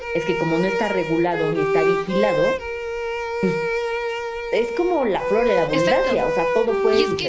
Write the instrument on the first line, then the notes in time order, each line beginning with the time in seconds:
violin
0.00 A#4
1.31 G#4
1.55 G4
2.08 C5
2.58 A#4
5.18 B4
5.69 C5
6.16 B4
6.67 G4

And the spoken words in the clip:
es que como no está regulado ni está vigilado, pues es como la flor de la abundancia, Exacto. o sea, todo puede Y es que